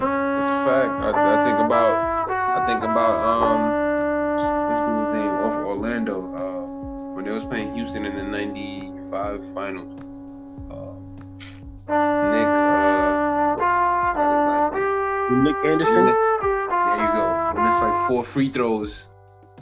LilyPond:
\new Staff \with { instrumentName = "trombone" } { \time 4/4 \tempo 4 = 106 cis'2 d'4 e'4 | fis'4 e'4 d'2~ | d'2 cis'2~ | cis'1~ |
cis'1~ | cis'4 d'2. | f'4 d'4 g'2 | a'4 g'8 f'8 e'4 f'4 | }